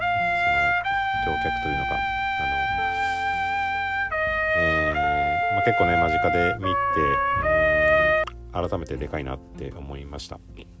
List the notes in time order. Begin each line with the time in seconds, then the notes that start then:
0.00 F5
0.84 G5
4.11 D#5
4.94 F5
6.62 C#5
7.42 D#5